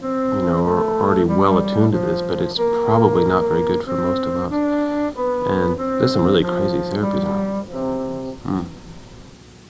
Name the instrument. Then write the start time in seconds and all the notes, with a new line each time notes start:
bassoon
0.00 C4
0.64 A3
1.26 G3
1.90 F3
2.56 A#3
3.85 C4
4.49 D4
5.15 B3
5.76 C4
6.41 F3
7.00 G3
7.71 C3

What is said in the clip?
you know, are already well attuned to this, but it's probably not very good for most of us. And there's some really crazy therapies now. Hmm.